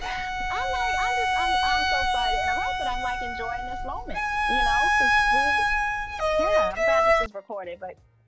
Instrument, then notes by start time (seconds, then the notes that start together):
violin
0.00 F#5
4.14 G#5
6.19 D#5
6.76 E5